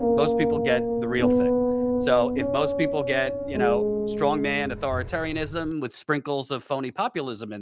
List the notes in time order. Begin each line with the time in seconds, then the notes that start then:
0.00 A#3
1.20 B3
2.36 C#4
3.54 G#3